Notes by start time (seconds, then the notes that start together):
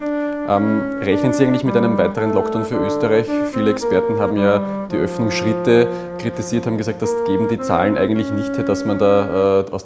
0.00 D4
0.53 C#4
1.10 D4
1.64 G3
2.14 A3
2.70 D3
3.26 D4
3.52 C4
3.80 A#3
4.34 G3
4.88 F3
7.01 A#3
7.57 C4
8.12 C#4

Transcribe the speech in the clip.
Ähm, rechnen Sie eigentlich mit einem weiteren Lockdown für Österreich? Viele Experten haben ja die Öffnungsschritte kritisiert, haben gesagt, das geben die Zahlen eigentlich nicht her, dass man da äh, aus